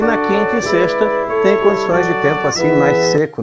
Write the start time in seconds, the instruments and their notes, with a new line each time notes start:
0.00 tuba D4, trombone F#4, horn A4, trumpet D5
0.31 tuba C#4
0.63 tuba G#3, trombone E4, horn B4
1.27 tuba A3, horn A4, trumpet C#5
1.60 tuba G3
1.91 tuba F#3, trombone F#4, trumpet D5
2.54 tuba E3, trombone B3, horn G#4, trumpet E5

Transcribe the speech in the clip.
na quinta e sexta tem condições de tempo assim mais seco